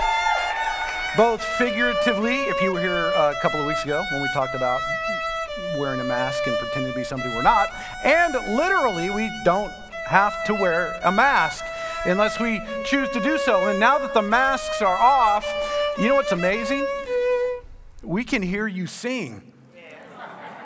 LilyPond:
\new Staff \with { instrumentName = "violin" } { \time 4/4 \tempo 4 = 109 f''4 fis''4. e''8 d''4 | cis''4 d''4 e''4 fis''4 | e''2 d''2~ | d''4 e''4 fis''2~ |
fis''2 e''2 | fis''4 e''2 cis''4~ | cis''2 dis''4 e''4 | d''4 cis''8 d''16 e''16 cis''4 b'4 | }